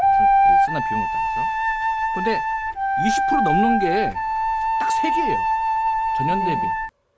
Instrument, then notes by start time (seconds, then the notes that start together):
flute
0.00 G5
0.66 A5
2.74 G5
4.13 A5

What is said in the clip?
중, 이 쓰는 비용에 따라서. 그런데 20% 넘는 게 딱 3개예요. 전년 네. 대비.